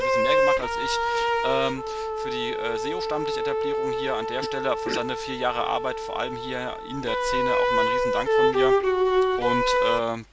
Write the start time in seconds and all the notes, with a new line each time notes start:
0.00 C5
0.62 A#4
1.75 A4
7.07 B4
8.25 A4
8.54 G4
8.83 F#4
9.41 B4